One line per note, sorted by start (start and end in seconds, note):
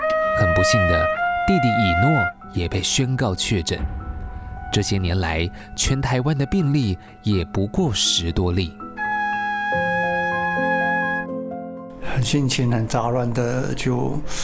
0.00 1.15 D#5
1.16 2.31 F5
2.31 8.95 F#5
8.96 11.26 G#5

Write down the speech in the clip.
很不幸的，弟弟以诺也被宣告确诊。这些年来，全台湾的病例也不过十多例。心情很杂乱的，就